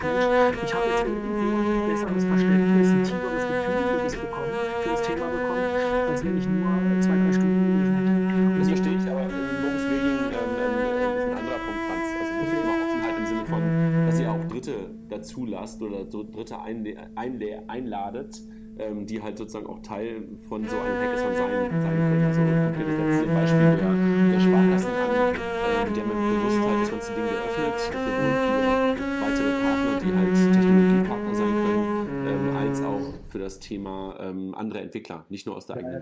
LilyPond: \new Staff \with { instrumentName = "cello" } { \time 4/4 \tempo 4 = 58 b8 ais8 gis4 fis4 b4 | ais4 b4 fis2~ | fis4 cis'4 b4 e'4~ | e'4 e4 a2~ |
a1 | b4 e4 dis8 e8 fis4 | b8 ais8 gis4 ais4 c'4 | cis'4 fis4 gis4 cis4 | }